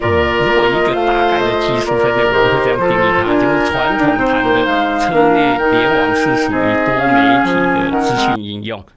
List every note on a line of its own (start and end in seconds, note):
0.00 0.46 A#2
0.00 2.31 F4
0.00 0.91 A#4
0.00 0.69 D5
0.46 0.93 A#3
0.71 0.93 D#5
0.91 1.84 A3
0.91 1.84 C5
0.91 1.39 F5
1.39 1.85 D#5
1.84 2.31 A#3
1.84 2.78 A#4
1.84 2.32 D5
2.31 2.77 D#3
2.31 2.77 G4
2.31 3.25 C5
2.77 3.24 F3
2.77 3.72 F4
2.77 3.25 A4
3.25 3.71 D4
3.25 4.18 A#4
3.25 3.72 G#5
3.71 3.95 D#4
3.71 5.11 D#4
3.71 4.65 G5
3.98 4.17 D4
4.17 4.40 C4
4.17 5.12 C5
4.43 4.66 A#3
4.65 5.11 G#3
4.65 5.58 F5
5.11 5.57 A#3
5.11 5.58 D4
5.11 6.50 A#4
5.57 6.50 D#3
5.57 6.97 D#4
5.57 6.51 G5
6.50 6.96 C4
6.50 7.89 G#4
6.50 6.99 D#5
6.96 7.42 C#4
6.96 8.13 C#4
6.96 7.43 F5
7.43 7.90 F3
7.43 7.90 G#5
7.90 8.13 D#3
7.90 8.36 A#4
7.90 8.36 F#5
8.13 8.36 G#3
8.13 8.36 C4